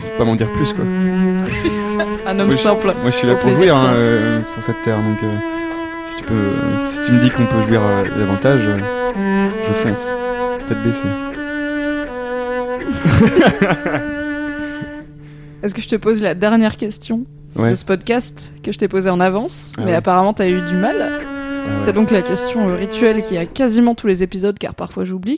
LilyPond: \new Staff \with { instrumentName = "cello" } { \time 4/4 \tempo 4 = 82 a8 gis8 fis4 gis4 a4 | b4 cis'8 d'8 e'2~ | e'8 cis'4 d'8 c'8 b8 cis'8 d'8 | b8 g8 a8 b4 cis'4 d'8~ |
d'8 b4 cis'4 d'4.~ | d'8 d2.~ d8~ | d1 | d'4 cis'4 b4 a4 | }